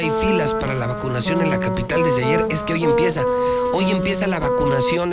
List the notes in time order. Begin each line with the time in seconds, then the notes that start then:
0.00 A3
0.64 G#3
1.24 F#3
1.90 B3
2.20 A3
2.47 G#3
2.80 A#3
3.15 B3
3.77 F#3
4.38 B3